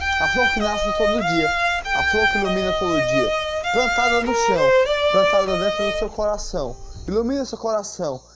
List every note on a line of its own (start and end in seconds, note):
0.00 0.60 G5
0.60 1.20 D#5
1.20 1.81 F5
1.84 2.44 G5
2.44 3.63 D#5
3.63 4.23 F5
4.26 4.56 A#4
4.56 4.85 C5
4.85 5.46 D5
5.47 6.08 D#5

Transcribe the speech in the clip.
A flor que nasce todo dia. A flor que ilumina todo dia. Plantada no chão. Plantada dentro do seu coração. Ilumina seu coração.